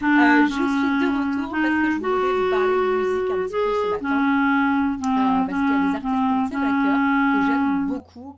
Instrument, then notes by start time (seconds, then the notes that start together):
clarinet
0.01 D4
0.49 C#4
1.50 D#4
2.00 F#4
3.50 G#4
4.00 C#4
4.98 C4
5.48 C#4
6.01 C4
6.50 C#4